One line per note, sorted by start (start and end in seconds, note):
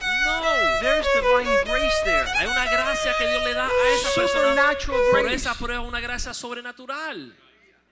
0.00 0.41 F#5
0.42 0.82 E5
0.82 1.02 D#5
1.03 1.21 C#5
1.21 1.42 B4
1.44 1.65 C#5
1.65 2.04 D#5
2.04 2.24 E5
2.26 2.34 F#5
2.34 2.44 G#5
2.45 2.65 F#5
2.65 2.84 E5
2.84 3.65 D#5
3.67 4.03 B4
4.03 4.84 C#5
4.90 5.31 B4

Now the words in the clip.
No. There's divine grace there. Hay una gracia que Dios le da a esa persona Supernatural por esa prueba, una gracia sobrenatural.